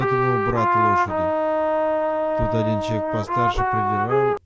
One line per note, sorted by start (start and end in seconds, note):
0.00 0.55 G4
0.56 1.08 F4
1.08 3.26 D#4
3.27 3.54 F4
3.57 4.09 F#4
4.09 4.36 G#4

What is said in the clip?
это моего брата лошади». Тут один человек постарше придержал,